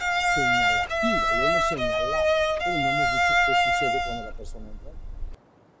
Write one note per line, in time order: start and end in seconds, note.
0.00 0.86 F5
0.89 1.75 E5
1.77 2.59 D#5
2.59 4.31 F5